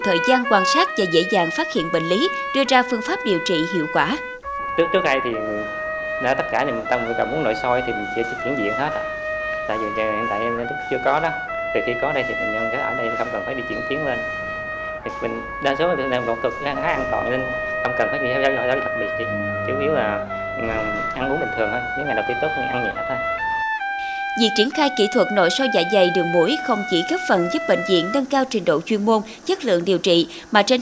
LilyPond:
\new Staff \with { instrumentName = "trumpet" } { \time 4/4 \tempo 4 = 68 b'8 cis''8 dis''4 cis''4 b'4~ | b'4 cis''4 dis''4.~ dis''16 e''16 | fis''4. e''8 dis''4 cis''4 | fis''4 e''2 dis''4~ |
dis''4 cis''2 dis''4~ | dis''2. e''4 | fis''4 g''4 e''8 a''8 g''4 | fis''4 g''4 fis''4 e''4 | }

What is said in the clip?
thời gian quan sát và dễ dàng phát hiện bệnh lý, đưa ra phương pháp điều trị hiệu quả. Trước trước đây thì đã tất cả những tâm người cảm muốn nội soi thì mình chỉ chuyển diện hết à. Tại vì hiện tại em chưa có đó từ khi có đây thì bệnh nhân ở đây không cần phải đi chuyển tuyến lên. Thì mình đa số là phẫu thuật khá an toàn nên không cần phải gì giáo giáo đặc biệt chỉ chủ yếu là ừ, ăn uống bình thường thôi nếu ngày đầu tiên tốt thì ăn nhẹ thôi. Việc triển khai kỹ thuật nội soi dạ dày đường mũi không chỉ góp phần giúp bệnh viện nâng cao trình độ chuyên môn, chất lượng điều trị, mà trên